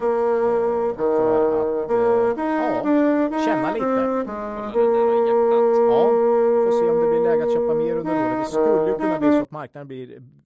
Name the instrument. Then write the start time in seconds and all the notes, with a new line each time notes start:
bassoon
0.00 A#3
0.97 D#3
1.87 A#3
2.36 D#4
2.83 D4
3.30 D#4
3.78 C4
4.25 G#3
4.72 A#3
8.03 D#4
8.51 D#3
8.97 D#4
9.20 D4